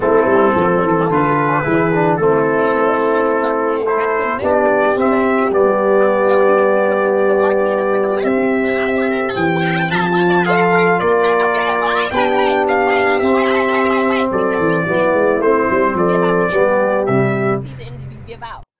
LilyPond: <<
  \new Staff \with { instrumentName = "trumpet" } { \time 4/4 \tempo 4 = 109 a'2 b'2 | a'2. c''4 | d''4 e''4 d''2~ | d''2. e''4~ |
e''4 g''4 a''4 f''4 | d''2 g''4 f''4 | e''2 d''2 | c''4 d''2 e''4 | }
  \new Staff \with { instrumentName = "horn" } { \time 4/4 e'4 a'2 gis'4 | e'2. a'4 | g'1~ | g'1~ |
g'2 f'4 a'4 | ais'2 g'2~ | g'2 a'4 e'4~ | e'4 a'4 g'2 | }
  \new Staff \with { instrumentName = "trombone" } { \time 4/4 c'2 f'4 e'8 d'8 | c'2. e'4 | d'4 c'4 b2~ | b2. c'4~ |
c'2. f'4~ | f'2 d'2 | c'2. b4 | c'2 b4 g4 | }
  \new Staff \with { instrumentName = "tuba" } { \time 4/4 a8 g8 f8 e8 d4 e4 | a1 | b4 c'4 g2~ | g2. c'4~ |
c'4 e4 f2 | ais2 b2 | c'2 fis8 e8 fis8 gis8 | a8 g8 f4 g4 c4 | }
>>